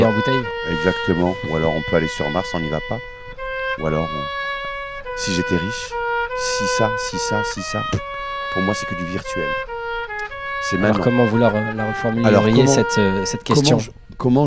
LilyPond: \new Staff \with { instrumentName = "oboe" } { \time 4/4 \tempo 4 = 143 b'4 ais'2 b'4~ | b'1 | c''4 cis''2. | b'2 ais'4 b'4~ |
b'4 ais'4 dis''4 cis''4~ | cis''2 c''4 ais'4 | gis'8 cis''4. c''4 ais'8 gis'8 | g'4 c''4 ais'2 | }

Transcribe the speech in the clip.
peut- en bouteille Exactement. Ou alors, on peut aller sur Mars, on n'y va pas. Ou alors, on- si j'étais riche, si ça, si ça, si ça. Pour moi, c'est que du virtuel. C'est Alors comment vous la, re- la reformuleriez Alors, comment- cette, euh, cette question Comment je, comment